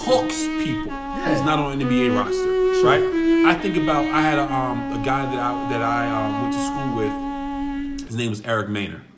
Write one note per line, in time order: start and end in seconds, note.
0.02 0.88 D#4
0.88 1.77 C#4
1.81 2.25 B3
2.25 3.12 F#4
3.12 3.57 E4
3.59 4.47 D#4
4.47 8.05 C#4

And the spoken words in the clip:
cooks people. Yeah. He's not on an NBA roster. Sure. Right? I think about I had a um a guy that I that I um, went to school with. His name was Eric Maynor.